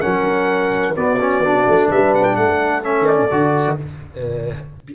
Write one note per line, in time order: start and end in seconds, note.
0.00 0.96 F#3
0.00 0.95 C#4
0.00 0.94 A#4
0.00 0.94 F#5
0.95 1.18 B3
0.95 1.66 B3
0.95 1.89 F#4
0.95 1.89 D5
1.20 1.43 C#4
1.44 2.83 D4
1.66 1.90 A3
1.89 2.36 G3
1.89 2.36 B4
1.89 2.13 E5
2.14 2.24 F#5
2.24 2.35 G5
2.35 3.29 A3
2.35 3.80 A4
2.35 2.82 F#5
2.83 3.29 C#4
2.83 3.07 E5
3.07 3.77 D5
3.31 3.78 D3
3.31 3.77 F#4